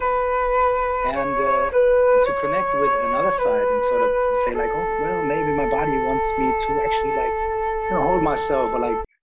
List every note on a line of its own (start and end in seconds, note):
0.00 1.12 B4
1.14 1.71 C#5
1.71 2.25 B4
2.25 3.38 C#5
3.38 4.51 B4
4.53 9.05 A4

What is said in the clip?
know, and uh, and to connect with another side and sort of say like, oh well, maybe my body wants me to actually like, you know, hold myself or like